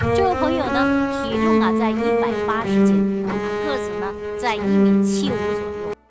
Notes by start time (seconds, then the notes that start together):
0.01 A#3
0.31 C4
0.65 C#4
1.32 A3
1.97 A#3
2.30 G#3
2.63 G3
3.30 G#3
4.62 G3
5.29 G#3